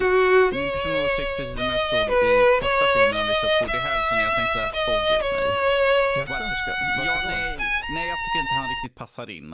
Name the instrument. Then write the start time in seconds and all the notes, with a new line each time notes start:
violin
0.00 F#4
0.51 C#5
1.57 D#5
2.08 B4
2.62 C#5
3.12 D#5
3.67 E5
4.73 D#5
5.21 C#5
6.26 F#5
7.58 G#5
7.82 A#5